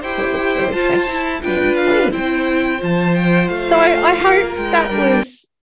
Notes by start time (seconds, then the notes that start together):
0.00 E4 G4 C5 G5
0.72 F4 A5
1.08 E4
1.42 D4 F4 B4 G5
1.75 F5
2.10 C4 E4 C5 G5
2.77 F3 F4 A5
3.15 G5
3.48 A3 F5
4.21 A#3 A#4
4.56 G#3 G5
4.89 G3 D4